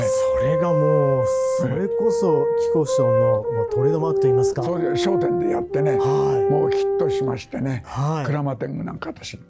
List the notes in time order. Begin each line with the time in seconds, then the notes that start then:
0.00 C5
1.72 A#4
2.85 C5
3.43 A#4
3.68 G#4
3.98 G4
4.57 F4
5.69 G4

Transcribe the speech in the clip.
それがもうそれこそ木久扇師匠のもうトレードマークと言いますか。そうで『笑点』でやってね、はい。もうヒットしましてね、はい。鞍馬天狗なんか私。